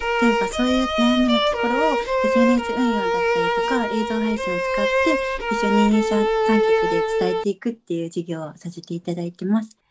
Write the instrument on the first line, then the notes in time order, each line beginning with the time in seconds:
violin
0.00 A#4
0.52 D#5
1.28 D5
1.53 A#4
2.06 C5
2.57 A#4
4.36 C5
5.40 A#4
5.91 A4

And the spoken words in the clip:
例えばそういう悩みのところを SNS 運用だったりとか映像配信を使って一緒に二人三脚で伝えていくっていう事業をさせていただいてます。